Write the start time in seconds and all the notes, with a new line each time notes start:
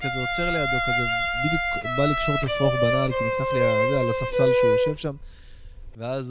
0.00 F5
1.83 E5
2.47 D5
3.10 C5
4.32 B4